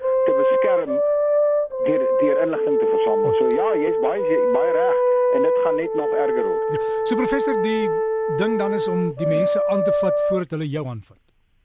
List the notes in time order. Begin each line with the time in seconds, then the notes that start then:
0.00 C5
0.86 D5
1.70 C5
2.52 A4
4.15 B4
5.82 A4
9.17 D5